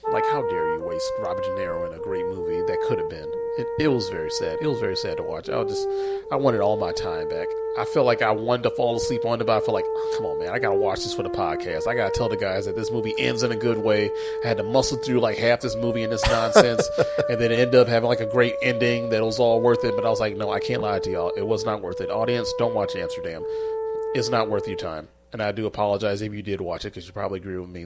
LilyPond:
\new Staff \with { instrumentName = "horn" } { \time 4/4 \tempo 4 = 77 a'8 ais'8 c''4. ais'8 a'4 | ais'2. g'4 | a'2. ais'4 | a'4. g'8 f'4 ais'4 |
a'1 | cis''4 d''2 cis''4~ | cis''4 b'4 a'2 | b'2 a'2 | }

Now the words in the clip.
Like, how dare you waste Robert De Niro in a great movie that could have been? It it was very sad. It was very sad to watch. I just I wanted all my time back. I feel like I wanted to fall asleep on it, but I feel like, oh, come on, man, I gotta watch this for the podcast. I gotta tell the guys that this movie ends in a good way. I had to muscle through like half this movie and this nonsense, and then end up having like a great ending that was all worth it. But I was like, no, I can't lie to y'all. It was not worth it. Audience, don't watch Amsterdam. It's not worth your time. And I do apologize if you did watch it because you probably agree with me